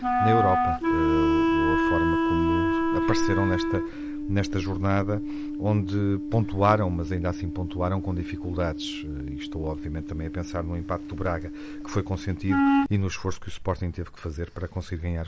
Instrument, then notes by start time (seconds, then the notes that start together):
clarinet
0.00 B3
0.80 E4
3.89 D4
12.47 C#4